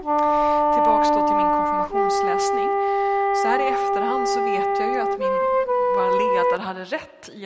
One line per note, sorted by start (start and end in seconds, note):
0.00 1.87 D4
1.89 5.17 G4
5.18 5.65 C5
5.65 6.57 B4